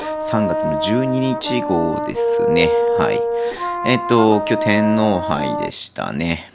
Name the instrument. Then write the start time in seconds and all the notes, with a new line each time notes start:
trombone
0.00 D#4
1.43 D4
2.12 A#3
3.56 F4
4.29 D#4
5.35 D4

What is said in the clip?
3月の12日号ですね。はい。えっと、今日天皇杯でしたね。